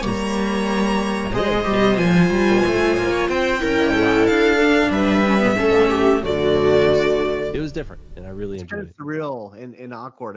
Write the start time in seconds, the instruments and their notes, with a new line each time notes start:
0.00 cello G3, viola A#3 C#5
0.06 violin A#5
1.32 cello G#3, viola G#4 C5, violin D#5
1.64 cello G3, viola G4
1.95 cello F3, viola F4, violin G#5
2.29 cello G3
2.65 cello A3
2.97 cello A#3
3.11 viola C#5
3.29 cello C4, viola C5, violin G5
3.59 cello C#4, viola E4 A#4
3.92 viola A4
4.26 cello D4, violin F5
4.60 viola D4
4.90 cello G3, viola B4, violin E5
5.26 viola C#4
5.39 viola B3
5.56 cello A3, viola C#4 A4
5.89 viola G4
6.22 cello D3, viola A3 F#4, violin D5